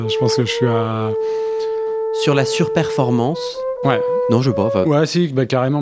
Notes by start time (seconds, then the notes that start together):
0.00 A4
0.44 A#4
0.89 A4
3.30 B4
3.54 C5
3.76 B4
4.43 C#5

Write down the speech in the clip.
Je pense que je suis à. Sur la surperformance. Ouais. Non, je sais pas. Ouais, si, bah, carrément.